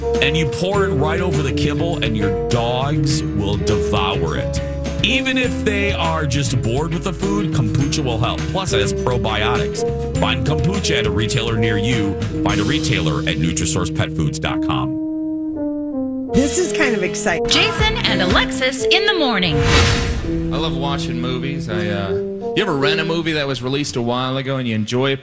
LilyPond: \new Staff \with { instrumentName = "tuba" } { \time 4/4 \tempo 4 = 83 ais4 g4 d4 ais4 | dis4 gis4 cis'4 c'4 | cis'4 cis4 dis2 | g4 gis8 ais8 c'8 ais8 gis4 |
ais4 dis2. | dis'4. d'8 c'8 ais8 gis4 | ais4 c'4 a4 ais4 | e2 f8 g8 ais8 g8 | }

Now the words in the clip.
And you pour it right over the kibble, and your dogs will devour it. Even if they are just bored with the food, kombucha will help. Plus, it has probiotics. Find kombucha at a retailer near you. Find a retailer at NutrisourcePetFoods.com. This is kind of exciting. Jason and Alexis in the morning. I love watching movies. I uh, you ever rent a movie that was released a while ago and you enjoy it,